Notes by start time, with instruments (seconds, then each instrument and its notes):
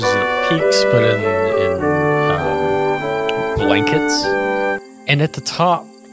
0.01 tuba B3, trombone F#4, horn B4, trumpet D5
0.34 horn C#5
0.57 tuba G3, trombone B4, horn D5, trumpet E5
1.19 tuba A3, trombone A4, horn C#5
1.50 trombone G4
1.78 tuba D3, trombone F#4, horn A4, trumpet D5
2.37 tuba B3, trombone D4, horn G4, trumpet G5
2.99 tuba C#4, trombone E4, horn A4
3.58 tuba D4, trombone D4, trumpet F#5
4.21 tuba G3, horn B4, trumpet G5